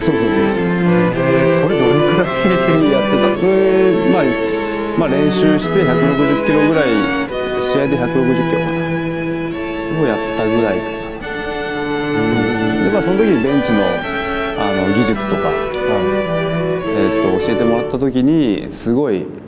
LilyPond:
<<
  \new Staff \with { instrumentName = "violin" } { \time 4/4 \tempo 4 = 107 a'4. b'8 c''4 d''4 | e''4 d''4 cis''2~ | cis''4 dis''4 e''4. gis''8 | fis''4 dis''4 gis''2~ |
gis''4 a''2. | fis''2.~ fis''8 g''16 a''16 | g''2 fis''4 e''4 | d''2 cis''4 d''4 | }
  \new Staff \with { instrumentName = "violin" } { \time 4/4 e'4 f'4 g'4 a'8 b'8 | c''4 b'4 a'2~ | a'2 gis'4 b'4 | cis''4 b'2.~ |
b'4 cis''2. | a'1 | d''4 e''4 d''8 cis''8 b'4~ | b'2 a'2 | }
  \new Staff \with { instrumentName = "viola" } { \time 4/4 c'4. d'8 e'4 f'4 | g'4. f'8 e'2~ | e'4 fis'4 b4 e'8 dis'8 | cis'4 fis'4 e'2~ |
e'1 | d'2. e'4 | b'4 a'2 g'4 | fis'4 g'8 fis'8 e'4 fis'4 | }
  \new Staff \with { instrumentName = "cello" } { \time 4/4 a8 g8 f4 e4 d4 | c4 g4 a2 | gis4 fis4 e4 gis4 | ais4 b4 e2~ |
e4 a2. | d'4 d4 d'4 cis'4 | b4 cis'4 d'4 g8 a8 | b8 g8 e4 a4 d4 | }
>>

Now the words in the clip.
そうそうそうそう。へえそれどれくらいやってたんですそれ、まあ、まあ練習して160キロぐらい 試合で160キロかな。をやったぐらいかな。うん。でまあその時にベンチのあの技術とか、はい。えー、と教えてもらった時にすごい、